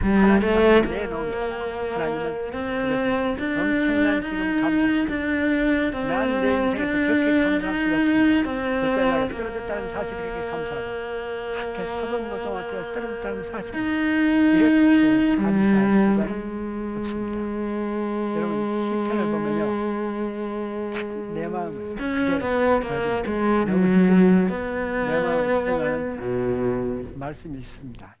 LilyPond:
\new Staff \with { instrumentName = "cello" } { \time 4/4 \tempo 4 = 71 g8 a8 ais2 c'4 | d'4 dis'4 d'4 c'4 | d'4 dis'4 c'4 ais4~ | ais1~ |
ais16 dis'2 g4 gis8.~ | gis1~ | gis2 cis'8 b8 ais8 gis8 | fis4 b2 b,4 | }